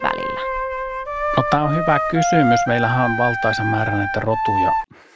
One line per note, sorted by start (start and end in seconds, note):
0.00 1.05 C5
1.05 1.59 D5
1.59 2.13 D#5
2.14 2.65 F5
2.65 4.26 G5
4.29 4.82 A5